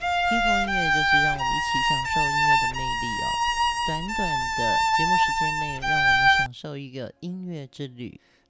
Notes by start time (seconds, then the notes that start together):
0.00 F5
0.67 G5
1.39 A#5
2.04 A5
2.74 A#5
4.08 A5
5.82 G5